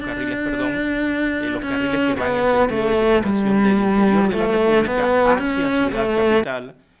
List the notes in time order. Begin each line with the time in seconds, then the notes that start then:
0.00 D4
1.62 C#4
2.20 B3
2.69 A3
3.24 G3
4.31 A3
4.86 B3
5.38 C#4
5.91 A3